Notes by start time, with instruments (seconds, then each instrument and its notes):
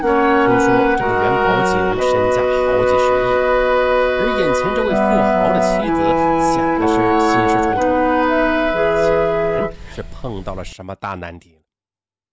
0.00 bassoon A#3, clarinet C#4, oboe C#5, flute F#5
0.49 oboe B4
0.99 bassoon G#3, clarinet F#4, oboe A#4
1.46 bassoon F#3
1.96 bassoon B3, oboe B4, flute D#5
4.87 bassoon G3, clarinet B3, flute E5
5.33 bassoon F#3
5.82 bassoon E3, clarinet E4, flute G#5
6.77 bassoon A3, oboe C#5, flute F#5
7.75 bassoon B3, clarinet D#4, oboe B4
8.28 flute E5
8.73 bassoon E3, clarinet G#4